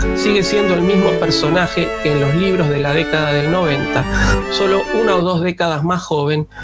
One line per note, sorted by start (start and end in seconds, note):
0.00 0.19 F#3
0.00 0.20 A3
0.00 0.38 C#4
0.00 0.38 F#4
0.19 0.39 G#3
0.19 0.40 B3
0.38 0.63 A3
0.38 0.78 C#4
0.38 0.80 F#4
0.38 0.79 C#5
0.63 0.82 G#3
0.78 1.02 F#3
0.78 1.18 F#4
0.78 1.40 A4
0.78 1.19 D5
1.02 1.22 E3
1.20 1.62 C#3
1.20 1.60 E4
1.20 2.84 E5
1.42 1.59 B4
1.59 2.82 A3
1.59 3.62 A4
1.59 2.79 C#5
2.82 3.42 D4
2.82 4.23 D5
2.82 3.61 F#5
3.44 3.62 C4
3.61 3.82 B3
3.61 4.04 D4
3.61 4.01 G5
3.82 4.00 A3
4.00 4.40 G3
4.00 4.84 G4
4.00 4.41 A#5
4.23 4.43 B4
4.41 4.83 C4
4.41 4.84 E5
4.41 5.21 A5
4.85 5.22 D4
4.85 5.22 F#4
4.85 5.02 D5
5.02 5.22 A4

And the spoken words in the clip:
Sigue siendo el mismo personaje que en los libros de la década del 90, solo una o dos décadas más joven